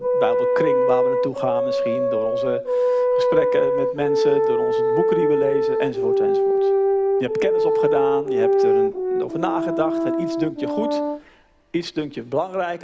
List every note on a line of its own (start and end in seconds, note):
0.00 1.32 B4
1.33 2.64 C#5
2.64 3.96 B4
3.96 5.93 A4
5.93 7.25 G4
7.26 8.25 A4
8.25 8.91 G4
8.94 9.27 F#4
9.28 10.56 E4
10.56 11.21 D4